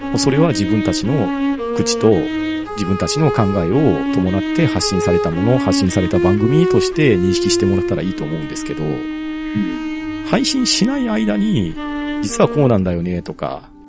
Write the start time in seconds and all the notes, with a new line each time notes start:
0.00 C#4
0.48 D#4
1.05 C#4
1.58 A#3
2.10 D#4
2.65 G#4
3.72 C#4
4.26 D#4
4.79 G#4
5.33 C#4
5.88 D#4
6.11 F4
6.37 F#4
6.94 F4
8.01 D#4
11.76 D4
12.29 A#3